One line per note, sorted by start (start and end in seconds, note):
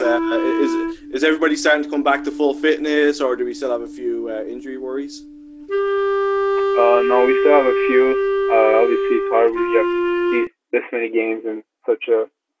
0.00 0.94 E4
0.94 5.68 D4
5.68 9.49 G4
9.53 10.47 F4